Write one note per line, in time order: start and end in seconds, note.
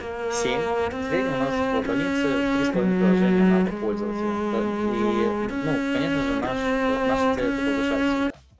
0.00 0.91 A#3
0.91 1.83 C4
1.85 2.73 C#4
2.73 3.65 F#3
3.69 5.49 G#3
5.49 6.42 C#4
6.45 7.38 C4
7.38 8.30 C#4